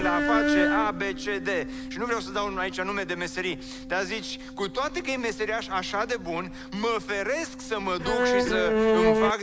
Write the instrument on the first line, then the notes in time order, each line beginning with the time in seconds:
cello
0.00 D4
0.83 C4
8.04 B3
8.47 A3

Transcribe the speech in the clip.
la a face A, B, C, D. Și nu vreau să dau aici nume de meserii, dar zici, cu toate că e meseriaș așa de bun, mă feresc să mă duc și să îmi fac